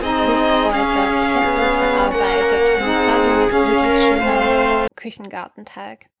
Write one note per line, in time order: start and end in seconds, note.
0.00 0.71 C4
0.00 0.72 D#4
0.00 2.09 G#4
0.00 0.72 D#5
0.71 1.40 C#4
0.71 2.81 C#4
0.71 2.10 F5
1.44 2.11 B3
2.10 2.79 A#3
2.10 2.81 A#4
2.10 3.50 F#5
2.79 3.49 C4
2.79 3.48 D#4
2.79 3.83 G#4
3.48 4.18 C#4
3.48 4.21 C#4
3.48 4.88 F5
3.83 4.18 A#4
4.20 4.88 A3
4.20 4.88 C4
4.20 4.88 C5